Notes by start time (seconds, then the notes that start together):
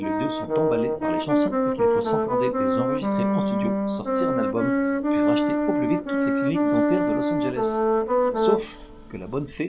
0.00 D#4
0.47 D#3
1.00 D#4
1.27 D4
1.50 C4
1.77 A#3
2.03 A3
2.27 B3
2.52 C4
3.00 G3
4.04 C4
4.54 C#4
5.02 D4
6.04 C#4
6.52 D4
7.55 A3
8.06 B3
8.33 A3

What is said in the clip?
les deux sont emballés par les chansons et qu'il faut s'entarder les enregistrer en studio, sortir un album, puis racheter au plus vite toutes les cliniques dentaires de Los Angeles. Sauf que la bonne fée